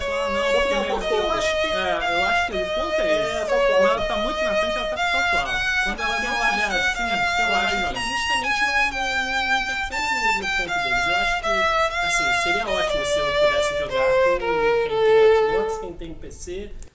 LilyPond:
\new Staff \with { instrumentName = "violin" } { \time 4/4 \tempo 4 = 121 cis''2 dis''2 | f''4 dis''2 cis''4 | dis''2 f''4 fis''4 | gis''4. fis''8 f''2 |
ais''4 gis''4 g''2 | a''4 g''8 f''4. e''4 | f''4. dis''8 d''2 | c''4 ais'4 a'2 | }